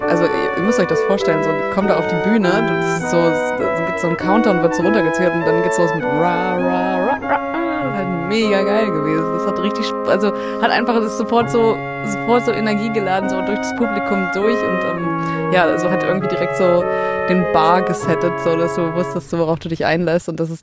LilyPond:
<<
  \new Staff \with { instrumentName = "trumpet" } { \time 4/4 \tempo 4 = 100 d''2 e''4 fis''4 | g''4 fis''4 e''4 fis''8. a''16 | gis''4 a''4 fis''4 gis''4 | f''2 dis''2~ |
dis''2. f''4~ | f''2 fis''4 f''4 | dis''4 cis''4 dis''4 e''4 | dis''2 cis''2 | }
  \new Staff \with { instrumentName = "horn" } { \time 4/4 a'4 b'2 a'4 | g'4 b'4. ais'8 b'4~ | b'4 cis''4 b'8 a'8 gis'4~ | gis'1~ |
gis'1~ | gis'1~ | gis'4. ais'8 c''4 cis''4~ | cis''4 c''4 gis'2 | }
  \new Staff \with { instrumentName = "trombone" } { \time 4/4 fis'2 e'4 dis'4 | e'4 dis'4 e'4 fis'4 | e'2 d'4 dis'4 | cis'2 c'2~ |
c'2. cis'4~ | cis'2 dis'4 cis'4 | c'4 cis'4 fis'4 gis'4 | a'4 gis'8 fis'8 e'2 | }
  \new Staff \with { instrumentName = "tuba" } { \time 4/4 d'8 cis'8 b8 a8 g4 fis4 | e4 b4 cis'4 dis'4 | e'4 a4 b4 c'4 | cis'4 cis4 gis2~ |
gis2. cis4~ | cis2 c'4 cis'4 | gis8 fis8 e4 dis4 cis4 | fis4 gis4 cis2 | }
>>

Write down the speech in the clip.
Also ihr, ihr müsst euch das vorstellen, so die kommt da auf die Bühne, das ist so, es gibt so einen Counter und wird so runtergezählt und dann geht's los mit ra ra ra ra. Das ist halt mega geil gewesen. Das hat richtig, also hat einfach, ist sofort so sofort so energiegeladen so durch das Publikum durch und ähm, ja, also hat irgendwie direkt so den Bar gesettet, so dass du wusstest, so, worauf du dich einlässt und dass es